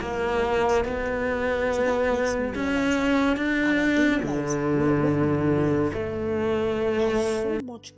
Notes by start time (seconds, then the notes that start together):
0.00 A#3
0.85 B3
2.54 C#4
3.36 D4
4.22 D3
5.93 A3